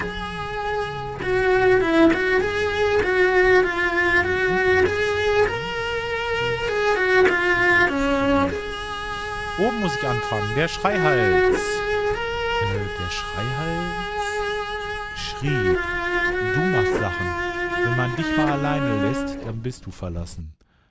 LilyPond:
\new Staff \with { instrumentName = "cello" } { \time 4/4 \tempo 4 = 99 gis'2 fis'4 e'8 fis'8 | gis'4 fis'4 f'4 fis'4 | gis'4 ais'2 gis'8 fis'8 | f'4 cis'4 gis'2~ |
gis'2 fis'4 gis'4 | ais'4 gis'2.~ | gis'4. fis'8 f'4 fis'4 | f'2 dis'8 cis'4. | }